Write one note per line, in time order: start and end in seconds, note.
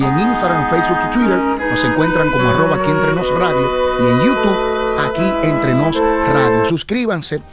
0.00 2.37 G#3
0.00 1.18 B3
0.00 1.56 D#4
0.00 1.18 G#4
1.18 1.58 C#4
1.18 1.58 A#4
1.58 2.35 D#4
1.58 1.97 G#4
1.58 2.37 B4
1.99 2.78 B4
2.35 3.16 F#3
2.35 5.11 F#4
2.35 3.16 C#5
2.79 3.15 A#4
3.15 4.34 B3
3.15 5.91 B4
3.15 5.12 D#5
4.34 5.13 A3
5.12 5.92 G#3
5.12 6.70 E4
5.12 5.91 E5
5.92 6.70 A3
5.92 6.70 A4
5.92 6.70 C5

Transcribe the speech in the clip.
Y en Instagram, Facebook y Twitter nos encuentran como arroba aquí entre nos radio y en YouTube aquí entre nos radio. Suscríbanse